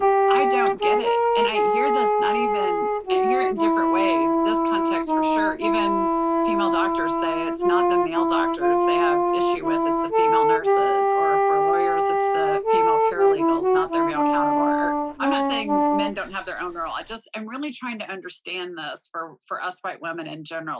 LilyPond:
\new Staff \with { instrumentName = "saxophone" } { \time 4/4 \tempo 4 = 119 g'4. gis'8 ais'4 gis'4~ | gis'2 fis'4 e'4~ | e'2 dis'4 e'4~ | e'2. f'4 |
e'4 f'2 e'4 | a'4 g'2.~ | g'4 a'4 g'8 e'8 fis'8 e'8 | d'2 cis'4 d'4 | }